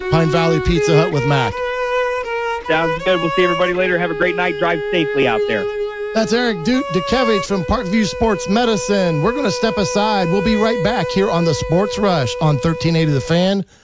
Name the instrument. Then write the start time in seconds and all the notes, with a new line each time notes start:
violin
0.00 F#4
0.74 G#4
1.14 A#4
1.51 B4
2.23 A#4
2.64 B4
2.99 C#5
3.76 G#4
6.72 C#5
7.48 B4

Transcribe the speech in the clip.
Pine Valley Pizza Hut with Mac. sounds good we'll see everybody later have a great night drive safely out there That's Eric Duke Dukevich from Parkview Sports Medicine. We're going to step aside. We'll be right back here on the Sports Rush on 1380 The Fan,